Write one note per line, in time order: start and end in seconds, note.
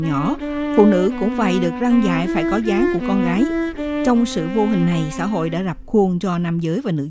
0.00 0.38 C#4
0.39 1.10 D4
1.10 1.85 B3
1.89 2.23 C4
2.23 2.61 E4
2.64 2.99 F4
2.99 3.36 B3
3.36 3.73 E4
3.76 4.13 D4
4.13 5.63 C4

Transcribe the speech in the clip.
nhỏ. Phụ nữ cũng vậy được răng dạy phải có dáng của con gái. Trong sự vô hình này, xã hội đã rập khuôn cho nam giới và nữ